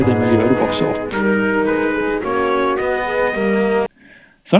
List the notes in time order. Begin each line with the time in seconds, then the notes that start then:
0.00 G#2 B3 D#4 G#4
0.58 G#3
1.10 G3 D#4 A#4
1.65 G#3 B4
1.94 G#4
2.20 A#3 C#4 F#4 C#5
2.76 B3 D#5
3.05 G#4
3.32 G3 A#3 A#4